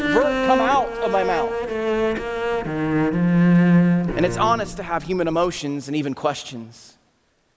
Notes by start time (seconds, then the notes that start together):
0.00 D4
0.21 C4
0.73 A#3
1.68 A3
2.17 A#3
2.65 D#3
3.12 F3
4.11 A#2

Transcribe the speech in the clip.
come out of my mouth. And it's honest to have human emotions and even questions.